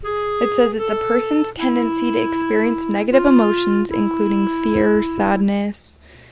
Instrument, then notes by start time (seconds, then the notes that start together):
clarinet
0.02 G#4
0.76 A4
1.57 E4
3.09 F4
3.87 E4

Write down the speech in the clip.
It says it's a person's tendency to experience negative emotions, including fear, sadness,